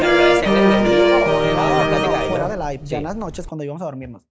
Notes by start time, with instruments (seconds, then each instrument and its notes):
0.00 cello A#3, viola F4, violin D5 F5
0.43 cello G3, viola G4, violin A#4 D#5
0.83 cello A#3, viola F4, violin D5
1.25 cello D#3, viola G4, violin D#5